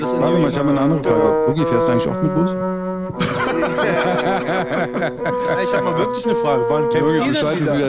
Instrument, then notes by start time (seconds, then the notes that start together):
bassoon
0.00 B2
0.52 C#3
1.03 D#3
1.56 E3
2.07 F#3
3.12 B2
5.17 B3
6.22 A#3